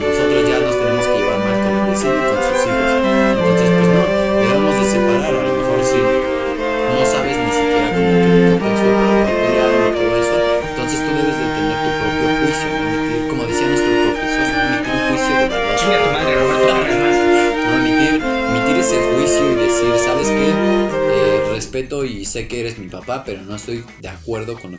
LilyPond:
<<
  \new Staff \with { instrumentName = "violin" } { \time 4/4 \tempo 4 = 89 d''2. e''8 f''16 g''16 | f''8 e''8 d''2~ d''8. c''16~ | c''4.~ c''16 f''2~ f''16~ | f''8. dis''2 d''4 g''16~ |
g''1 | ais''4 g''4 gis''8 g''8 f''4 | dis''4 f''4 g''4 f''4 | dis''4 d''4 dis''4 c''4 | }
  \new Staff \with { instrumentName = "violin" } { \time 4/4 a'4 b'2 c''4~ | c''2~ c''8. b'4 g'16~ | g'4.~ g'16 c''4 ais'4 a'16~ | a'8. ais'4 c''4 ais'4~ ais'16~ |
ais'1~ | ais'2 dis''8 c''8 d''4 | c''4 ais'2 c''4~ | c''4 ais'2. | }
  \new Staff \with { instrumentName = "viola" } { \time 4/4 fis'2 g'2 | c'4 a'4 g'4~ g'16 f'8 dis'16~ | dis'2~ dis'8. d'4 c'16~ | c'8. g'4 f'2 dis'16~ |
dis'1 | f'4 dis'2 ais'8 gis'8 | g'4 f'4 dis'4 c'4 | f'2 dis'8 f'8 g'4 | }
  \new Staff \with { instrumentName = "cello" } { \time 4/4 d'4 b4 g4 c'8 b8 | a8 g8 f4 g4.~ g16 c16~ | c8. c'8 ais8 a4 ais4 f16~ | f8. g4 a4 ais4 dis16~ |
dis1 | d'4 dis'8 d'8 c'4 ais4 | c'4 d'4 dis'4 a4~ | a4 ais4 g4 dis4 | }
>>